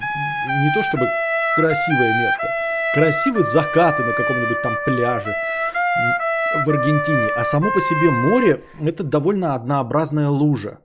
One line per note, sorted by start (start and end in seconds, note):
0.00 0.47 G#5
0.47 0.95 G5
0.95 1.67 E5
1.69 1.90 F5
1.90 2.37 G5
2.38 3.33 E5
3.34 5.24 D5
5.24 5.71 E5
5.73 6.19 F5
6.19 6.66 E5
6.68 7.61 D5
7.61 8.56 C5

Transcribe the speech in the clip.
не то чтобы красивое место. Красивые закаты на каком-нибудь там пляже в Аргентине. А само по себе море это довольно однообразная лужа.